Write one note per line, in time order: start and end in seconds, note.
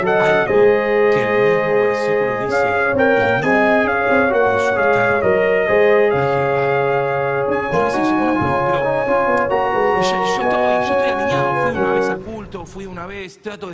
0.00 0.45 F#3
0.00 0.48 A4
0.00 0.46 D#5
0.00 0.46 F#5
0.46 2.47 G#3
0.46 2.96 G#4
0.46 2.49 C5
0.46 2.49 D#5
2.47 2.92 C#4
2.47 3.42 C#5
2.47 2.95 F5
2.93 3.15 C4
2.93 3.41 A#4
2.93 3.42 G5
3.20 3.42 A#3
3.42 3.84 C4
3.42 4.29 G#4
3.42 3.88 D#5
3.42 3.87 G#5
3.84 4.06 C#4
3.84 5.66 C#5
3.84 4.32 F5
4.10 4.31 C4
4.29 4.77 A#3
4.29 4.74 F#4
4.29 4.77 F#5
4.75 5.22 G#3
4.75 5.20 G#4
4.75 5.21 F5
5.21 5.68 F#3
5.21 5.67 A#4
5.21 6.10 D#5
5.66 6.13 G#3
5.66 7.70 G#4
5.66 6.10 C5
6.10 7.47 C#3
6.10 8.13 C#5
6.10 7.45 F5
7.47 7.70 C#4
7.47 9.49 G#5
7.72 7.93 A#3
7.72 7.92 F4
7.92 8.38 D#4
7.92 8.35 F#4
8.17 8.39 C5
8.35 9.06 C#3
8.35 8.80 F4
8.41 9.71 C#5
8.83 9.06 D#4
9.06 9.26 C#4
9.06 9.49 F4
9.26 9.49 B3
9.49 9.72 A#3
9.49 11.29 F#4
9.49 10.40 A#5
9.71 9.94 G#3
9.71 9.93 B4
9.93 10.39 F#3
9.93 10.16 C#5
10.16 10.39 A#4
10.40 10.86 B3
10.40 10.86 D#5
10.40 11.73 G#5
10.86 11.30 C#4
10.86 11.53 C#5
11.29 11.75 C#3
11.29 11.73 F4
11.53 11.76 B4
11.73 12.21 F#3
11.73 12.18 C#4
11.73 12.21 A#4
11.73 12.19 F#5